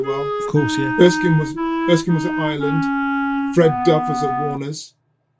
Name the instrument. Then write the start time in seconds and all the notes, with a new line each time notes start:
clarinet
0.00 G#4
0.52 D#4
1.53 E4
2.04 D#4
2.56 C#4
3.58 B3